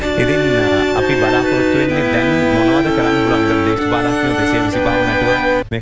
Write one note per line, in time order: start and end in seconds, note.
0.00 0.96 D4
0.00 1.88 F#4
0.00 0.94 D5
0.00 1.88 A5
0.95 1.90 D#4
0.95 1.42 C5
1.43 2.83 B4
1.88 2.58 B3
1.88 2.83 E4
1.88 3.76 G5
2.59 3.76 E4
2.83 3.77 C#4
2.83 4.71 A4
3.76 5.62 D4
3.76 4.73 D4
3.76 4.70 F#5
4.71 5.62 B3
4.71 5.62 B4
4.71 5.62 G5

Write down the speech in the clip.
ඉතින් අපි බලාපොරත්තු වෙන්නේ දැන් මොනවද කරන්න පුළුවන්? එට දේශපාලක්ඥෝ දෙසිය විසිපාම නැතුව මේ